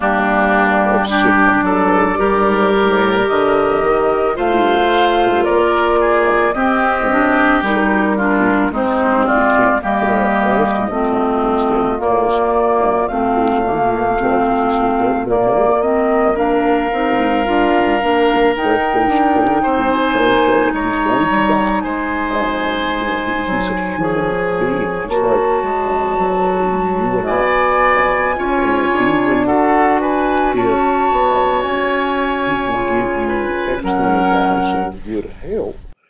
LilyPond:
<<
  \new Staff \with { instrumentName = "flute" } { \time 4/4 \tempo 4 = 55 g'4 d''2 dis''4 | f''4 d''4 dis''4 ais'4 | c''8 d''8 dis''2 d''4 | f''2 d''8 dis''8 f''4~ |
f''4 g''4~ g''16 gis''8. ais''4 | gis''2. a''4~ | a''4 gis''2 fis''8 gis''8 | a''4 gis''2 fis''4 | }
  \new Staff \with { instrumentName = "oboe" } { \time 4/4 d'4 g'8 a'8 ais'2 | c''4 ais'8 gis'8 g'4. f'8 | dis'8 f'8 g'4 f'2~ | f'2. ais'4~ |
ais'2 c''4 cis''4 | c''2 cis''2~ | cis''4 d''4 cis''4 a'8 b'8 | cis''2~ cis''8 b'8 ais'4 | }
  \new Staff \with { instrumentName = "clarinet" } { \time 4/4 ais4 d'4 g'2 | f'2 c'8 d'8 dis'8 d'8 | c'4 ais4 c'4 ais4 | c'8 ais8 c'4 ais8 c'8 d'8 dis'8 |
f'8 d'8 dis'2.~ | dis'2 gis'4 fis'4~ | fis'2 f'4 fis'4~ | fis'2 f'4 cis'4 | }
  \new Staff \with { instrumentName = "bassoon" } { \time 4/4 g4. fis8 g4 d8 dis8 | a4 ais4 c'4 g4 | gis4 g4 a4 ais4 | a2 ais4. c'8 |
d'8 ais8 dis'8 d'8 c'8 ais8 gis8 g8 | gis4. fis8 f4 ais8 gis8 | fis4 b4 cis'8 d'4. | cis'8 b8 cis'4 cis4 fis4 | }
>>